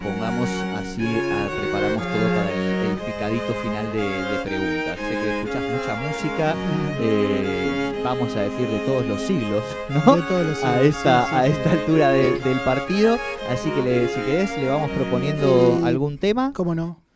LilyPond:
<<
  \new Staff \with { instrumentName = "violin" } { \time 4/4 \tempo 4 = 121 fis''2 gis''4 fis''4 | f''4 dis''2. | f''4 g''4 gis''4 f''4~ | f''4 dis''2 f''4 |
dis''1 | f''8 fis''4. f''4 dis''4 | cis''4 f''4 gis''4 dis''4 | f''2 dis''2 | }
  \new Staff \with { instrumentName = "violin" } { \time 4/4 ais'2 cis''4. c''8 | cis''2 c''2 | cis''8 c''8 ais'4 c''4 gis'4 | ais'2 gis'2~ |
gis'2. c''4 | cis''4 gis'4 cis''4 c''4 | gis'4 cis''4 dis''8 cis''8 c''8 ais'8 | gis'4 ais'2 gis'8 fis'8 | }
  \new Staff \with { instrumentName = "viola" } { \time 4/4 cis'2 f'4 fis'4 | gis'4 ais'4 gis'2~ | gis'4 dis'2 cis'4~ | cis'2 c'4 cis'4 |
c'2. gis'4~ | gis'2.~ gis'8 dis'8 | f'4 gis'2~ gis'8 fis'8 | f'8 dis'8 cis'2 c'4 | }
  \new Staff \with { instrumentName = "cello" } { \time 4/4 fis2 cis4 dis4 | f4 fis4 gis2 | cis'4 dis'4 gis4 cis'8 c'8 | ais8 gis8 fis4 gis4 cis4 |
gis1 | cis'4. c'8 cis'4 gis4 | cis4 cis'4 c'8 ais8 gis4 | cis'8 c'8 ais8 gis8 fis4 gis4 | }
>>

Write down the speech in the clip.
pongamos así, preparamos todo para el, picadito final de, preguntas. Sé que escuchás mucha música, eh, vamos a decir de todos los siglos, ¿no? De todos los siglos. A esta, a esta altura del partido, así que si querés le vamos proponiendo algún tema. ¿Cómo no?